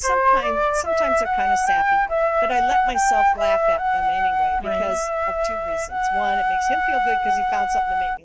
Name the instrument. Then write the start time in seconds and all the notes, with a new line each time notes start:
flute
0.02 C5
0.42 D5
0.84 E5
1.25 F#5
1.66 G5
2.09 E5
2.50 F#5
2.94 G5
3.37 E5
3.77 F#5
4.63 E5
5.88 F#5